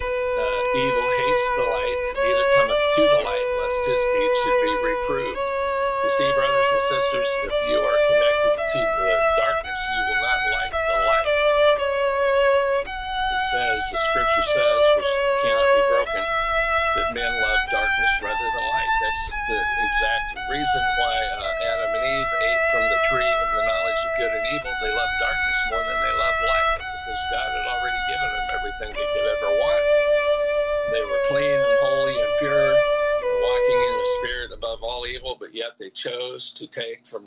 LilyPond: \new Staff \with { instrumentName = "violin" } { \time 4/4 \tempo 4 = 56 b'2 cis''8 d''8 b'4~ | b'4 cis''2 d''4 | e''4 fis''4 e''8 d''8 cis''4 | fis''4 e''8 d''8 cis''4 e''4 |
fis''8 g''8 a''4 gis''4 fis''4 | e''2. fis''4 | e''4 fis''2 d''4~ | d''4 cis''4 d''4 b'4 | }